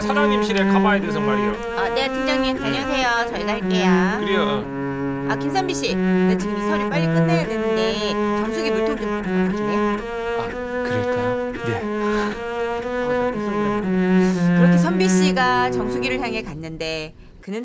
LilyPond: \new Staff \with { instrumentName = "cello" } { \time 4/4 \tempo 4 = 117 gis4 g4 gis4 ais4 | c'4 cis'8 c'8 ais8 gis8 fis4 | gis4 cis2~ cis8 fis8~ | fis8 gis4 e4 a4 gis8~ |
gis8 a4 gis8 fis8 gis4 ais8~ | ais8 b2 ais8 gis4 | ais4 b4 gis4 fis4 | f4 fis4 b,2 | }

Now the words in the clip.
사장님실에 가봐야 돼서 말이요. 아, 네, 팀장님 다녀오세요. 저희가 할게요. 그래요. 어. 아, 김선비 씨. 나 지금 이 서류 빨리 끝내야 되는데 정수기 물통 좀 바꿔 줄래요? 아, 그럴까요? 네. 어, 나 벌써 불안한데. 그렇게 선비 씨가 정수기를 향해 갔는데 그는